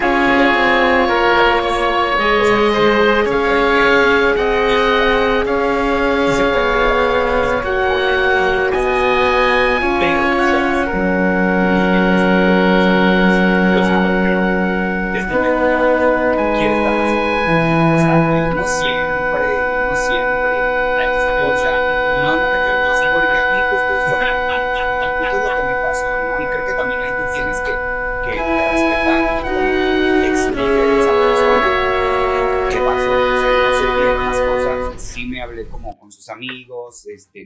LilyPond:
<<
  \new Staff \with { instrumentName = "oboe" } { \time 4/4 \tempo 4 = 55 cis''2 dis''4 f''4 | fis''4 f''2 fis''4 | gis''4. fis''2~ fis''8~ | fis''2. gis''4~ |
gis''4 fis''2.~ | fis''1~ | fis''2 gis''4 fis''4 | e''2 dis''2 | }
  \new Staff \with { instrumentName = "oboe" } { \time 4/4 gis'4 ais'8 cis''4 c''8 cis''4 | dis''4 cis''2. | dis''4 cis''4 ais'2~ | ais'2 b'2~ |
b'1~ | b'1~ | b'1 | cis''2 b'2 | }
  \new Staff \with { instrumentName = "horn" } { \time 4/4 f'2 gis'2~ | gis'2. fis'4~ | fis'4 f'4 cis'2~ | cis'2 dis'2 |
e'4 dis'2.~ | dis'1~ | dis'2 e'4 fis'4 | gis'4 fis'2. | }
  \new Staff \with { instrumentName = "cello" } { \time 4/4 cis'8 c'8 ais4 gis4 cis'4 | c'4 cis'4 b4 ais4 | b4 cis'4 fis2~ | fis2 b4 gis4 |
e4 b2.~ | b1~ | b2 e'4 dis'4 | cis'8 b8 ais4 b2 | }
>>